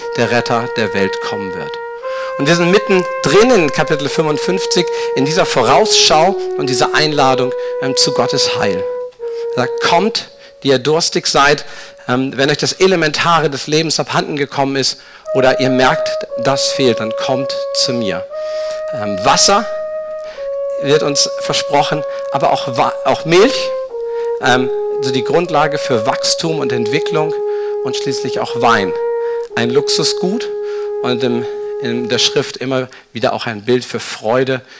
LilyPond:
\new Staff \with { instrumentName = "horn" } { \time 4/4 \tempo 4 = 59 ais'2 c''2 | ais'4. gis'8 fis'4 b'4~ | b'4 ais'4 cis''2~ | cis''2. dis''4 |
cis''2 dis''2 | cis''2. c''8 ais'8 | gis'4 cis''4 gis'2 | ais'4 gis'2. | }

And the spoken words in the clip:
der Retter der Welt kommen wird. Und wir sind mittendrin in Kapitel 55 in dieser Vorausschau und dieser Einladung ähm, zu Gottes Heil. Er sagt, kommt, die ihr durstig seid, wenn euch das Elementare des Lebens abhanden gekommen ist oder ihr merkt, das fehlt, dann kommt zu mir. Ähm, Wasser wird uns versprochen, aber auch, Milch, ähm, also die Grundlage für Wachstum und Entwicklung und schließlich auch Wein. Ein Luxusgut und in der Schrift immer wieder auch ein Bild für Freude,